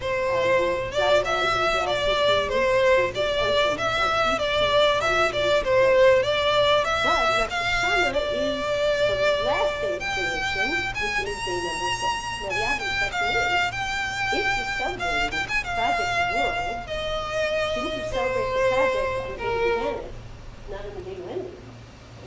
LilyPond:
\new Staff \with { instrumentName = "violin" } { \time 4/4 \tempo 4 = 96 c''4. d''8 e''4 d''4 | c''4 d''4 e''4 d''4 | e''8 d''8 c''4 d''4 e''4 | f''4 d''2. |
g''4. gis''8 ais''2 | gis''8 g''8 f''4 g''2 | f''8 g''16 gis''16 f''2 dis''4~ | dis''4 c''2 ais'4 | }